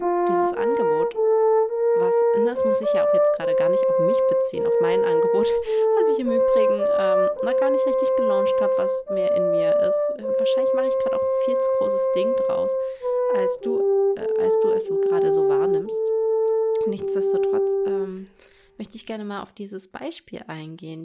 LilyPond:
\new Staff \with { instrumentName = "horn" } { \time 4/4 \tempo 4 = 106 f'4 ais'4 a'4 ais'4~ | ais'8 c''8 d''4 c''2 | ais'2 a'4 c''4 | d''4 c''2. |
d''2 c''2~ | c''2. b'4 | g'4 a'4~ a'16 g'4.~ g'16 | a'2 g'2 | }